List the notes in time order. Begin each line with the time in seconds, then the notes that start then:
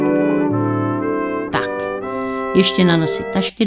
0.00 E3 B3 G#4 B4
0.29 C4
0.39 D4
0.49 A2 C4 E4 A4
1.00 A3 C5
1.51 G3 B3 G4 D5
2.01 C4 E5
3.00 G3 A#3